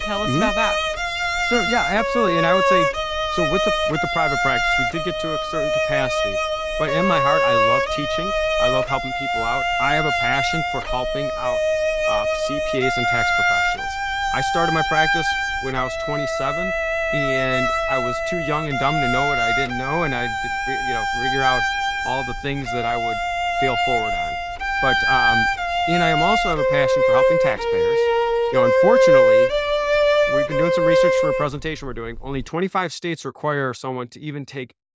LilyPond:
\new Staff \with { instrumentName = "violin" } { \time 4/4 \tempo 4 = 61 dis''4 f''4 cis''4 dis''4 | f''4 dis''2 cis''4 | dis''4 f''2 dis''4~ | dis''4 f''4 g''2 |
e''2. f''4 | g''2. f''4~ | f''4 g''4 f''4 c''4 | ais'4 c''4 d''4 c''4 | }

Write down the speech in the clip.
Tell us Mhm. about that. So yeah, absolutely. And I would say so with the with the private practice, we did get to a certain capacity. But in my heart, I love teaching. I love helping people out. I have a passion for helping out uh, CPAs and tax professionals. I started my practice when I was 27, and I was too young and dumb to know what I didn't know, and I you know figure out all the things that I would fail forward on. But um, and I am also have a passion for helping taxpayers. You know, unfortunately, we've been doing some research for a presentation we're doing. Only 25 states require someone to even take